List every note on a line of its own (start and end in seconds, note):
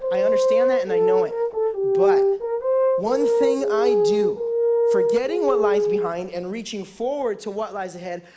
0.00 0.87 C5
0.87 1.29 A4
1.29 1.50 A#4
1.53 1.73 A4
1.73 2.39 G4
2.40 2.60 A#4
2.60 3.04 C5
3.05 3.58 A#4
3.58 4.35 G#4
4.37 5.24 A#4
5.25 6.12 G#4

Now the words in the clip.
I understand that and I know it. But one thing I do, Forgetting what lies behind and reaching forward to what lies ahead,